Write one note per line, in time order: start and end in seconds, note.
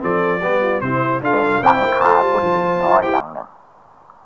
0.00 0.43 F3
0.00 0.40 C4
0.00 0.41 A4
0.00 0.81 D5
0.41 0.81 G3
0.41 0.82 B3
0.41 0.61 G4
0.62 0.82 F4
0.81 1.21 C3
0.81 1.22 C4
0.81 1.23 E4
0.81 1.21 C5
1.21 1.61 D4
1.21 1.62 F4
1.21 1.63 A4
1.21 1.63 F5
1.62 1.82 C4
1.62 2.03 E4
1.62 3.20 C5
1.62 2.01 G5
1.84 2.03 A#3
2.01 2.21 A3
2.01 3.02 F4
2.01 3.01 A5
2.21 2.41 G3
2.42 2.82 F3
2.84 3.01 F4
3.01 3.20 E4
3.01 3.20 G4
3.01 3.20 G5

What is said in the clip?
เป็นหลังคากุฏิน้อยหลังหนึ่ง